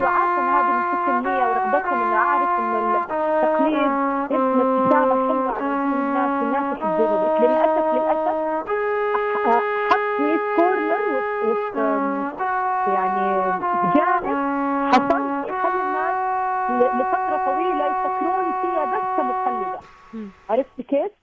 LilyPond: \new Staff \with { instrumentName = "trombone" } { \time 4/4 \tempo 4 = 97 f'2 fis'4 f'4~ | f'4 dis'4 cis'4 c'4~ | c'4 cis'2 dis'4~ | dis'2 gis'2~ |
gis'2. cis'4 | fis'2 f'4 cis'4~ | cis'4 fis'2.~ | fis'1 | }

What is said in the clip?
وعارفة إن هذه من حسن النية ورغبتهم إنه أعرف إنه التقليد يرسم ابتسامة حلوة على وجوه الناس والناس يحبونه بس للاسف للأسف حطني في كورنر وفي, يعني بجانب حصرني خلى الناس لفترة طويلة يفكرون فيها بس كمقلدة. عرفت كيف؟